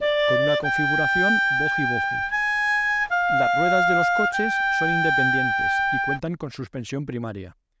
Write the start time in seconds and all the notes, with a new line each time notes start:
0.01 D5
0.62 G5
2.30 G#5
3.09 F5
4.32 G5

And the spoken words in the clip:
con una configuración bogi-bogi. Las ruedas de los coches son independientes y cuentan con suspensión primaria,